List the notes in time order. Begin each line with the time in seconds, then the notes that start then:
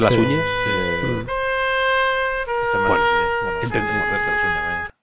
0.01 B4
1.27 C5
2.46 A#4
3.70 G#4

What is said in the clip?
las Sí, uñas. sí. de- Mm. Este es más Bueno, difícil. Bueno, sí, de morderte las uñas, vaya.